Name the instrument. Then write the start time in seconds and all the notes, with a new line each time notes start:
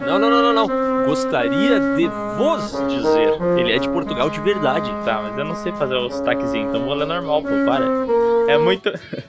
bassoon
0.00 C#4
0.66 C4
1.38 C#4
2.01 G#3
2.71 C#3
3.02 D#3
3.39 F3
3.70 C#3
4.05 G#3
6.07 C#3
7.42 C#4
7.73 C4
8.06 A#3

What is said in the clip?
Não, não, não, não, não. Gostaria de vos dizer. Ele é de Portugal de verdade. Tá, mas eu não sei fazer o sotaquezinho, então vou ler normal, pô, para. É muito.